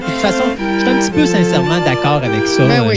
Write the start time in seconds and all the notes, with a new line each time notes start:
0.00 A3 C4 C5 F5
0.56 G3 E4 A#4 G5
1.10 F3 F4 A4 A5
1.64 A#3 D5
2.22 E4 G4 G5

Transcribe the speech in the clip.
Puis de toute façon, je suis un petit peu sincèrement d'accord avec ça. Ben Euh, oui.